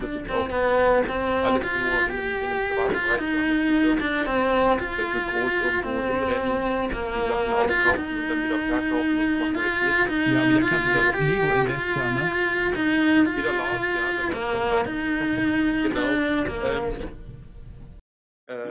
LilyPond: \new Staff \with { instrumentName = "cello" } { \time 4/4 \tempo 4 = 113 d'8 c'8 b4 c'4 f'4 | g'4. f'8 dis'4. d'8 | c'4 f'2 c'4~ | c'4 ais4. f'8 dis'4~ |
dis'2 f'4 dis'4 | f'4 g'4 f'2 | dis'4 f'2 ais4 | dis'2 d'4 ais4 | }